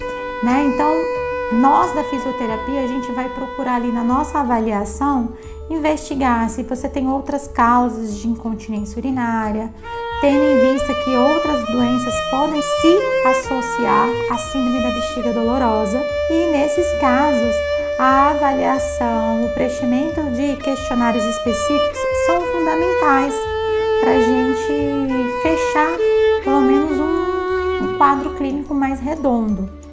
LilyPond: \new Staff \with { instrumentName = "violin" } { \time 4/4 \tempo 4 = 67 b'1~ | b'4 a'2.~ | a'2. ais'8 c''8 | d''4 dis''4 d''8 c''8 ais'4 |
dis''4 d''2.~ | d''2. dis''4 | d''8 c''8 b'4 a'2 | b'4 a'8 g'8 fis'2 | }